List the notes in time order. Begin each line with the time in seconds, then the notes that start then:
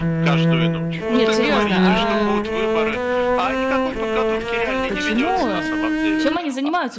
0.00 E3
1.00 A3
1.48 G#3
1.69 F#3
1.98 G#3
2.45 A3
2.93 B3
3.42 C4
3.94 A3
4.41 A#3
4.65 C4
4.92 D4
5.15 A#3
5.42 D#4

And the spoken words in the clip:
каждую ночь? Вот Нет, серьезно, говорите, а... что будут выборы, а никакой подготовки реальной Почему? не ведется на самом деле. Чем они занимаются?